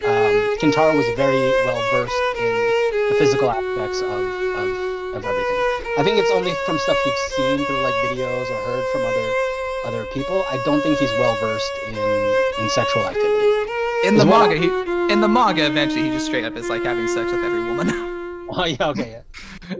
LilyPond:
\new Staff \with { instrumentName = "violin" } { \time 4/4 \tempo 4 = 103 gis'4 ais'4 c''4 cis''8 b'8 | ais'4 gis'4 fis'2~ | fis'4 b'4 ais'4 cis''4~ | cis''8 c''8 cis''4 c''2~ |
c''4. cis''2~ cis''8~ | cis''8 c''4 cis''4 gis'4 ais'8~ | ais'8 gis'8 fis'8 f'4 dis'4.~ | dis'8 f'2.~ f'8 | }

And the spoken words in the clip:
um, Kentaro was very well versed in the physical aspects of of of everything. I think it's only from stuff he's seen through like videos or heard from other other people. I don't think he's well versed in in sexual activity. In the manga, I, he in the manga eventually he just straight up is like having sex with every woman. oh yeah, okay, yeah. yeah